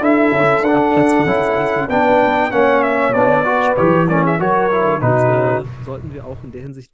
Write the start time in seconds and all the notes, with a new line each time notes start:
0.00 D4 E4 A4 E5
0.31 C#4
0.61 D4 F#5
1.25 C#4 E4
1.89 B3 D4 B4 G5
2.50 A#3 C#4 C#5 F#5
2.82 E5
3.13 B3 D4 D5
3.44 F#4 B4
3.76 E3 G4 C#5
4.07 C#4 A#4 D5
4.23 G#4 E5
4.39 F#3 F#4 A#4 C#5
4.71 E4
5.01 B2 D#4 F#4 B4